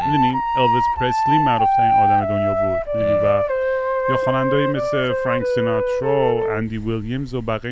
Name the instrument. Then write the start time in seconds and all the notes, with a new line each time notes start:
flute
0.00 A5
0.32 A#5
0.95 A5
1.58 G5
2.20 E5
2.85 D5
3.48 C5
4.73 D5
5.08 C5
5.39 B4
6.01 A4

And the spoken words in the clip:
می‌دونی؟ الویس پرسلی معروف ترین آدم دنیا بود. می‌دونی؟ و یا خوانندهایی مثل فرانک سیناترا و اندی ویلیامز و بقیه